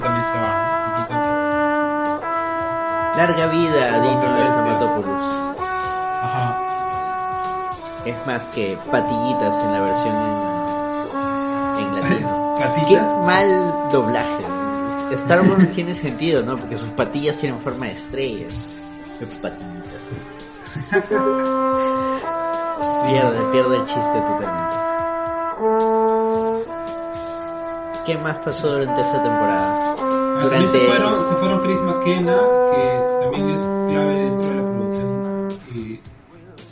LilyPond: \new Staff \with { instrumentName = "trombone" } { \time 4/4 \tempo 4 = 54 e'4 d'4 e'4. d'8~ | d'8 cis'8 fis'2 e'4 | d'2 cis'4 d'4~ | d'4 cis'4 d'2~ |
d'2. c'4 | e'8 d'8 c'8 d'8 e'4 a4 | e'2 d'4 c'4~ | c'4 b4 g2 | }